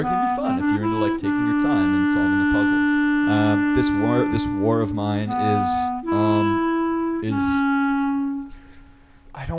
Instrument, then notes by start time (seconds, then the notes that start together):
clarinet
0.00 B3
0.39 C4
0.58 D4
0.79 E4
1.20 D4
5.24 B3
6.03 E4
7.27 C#4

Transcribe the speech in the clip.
it can be fun if you're into like taking your time and solving a puzzle. Um, this war, this war of mine is um, is I don't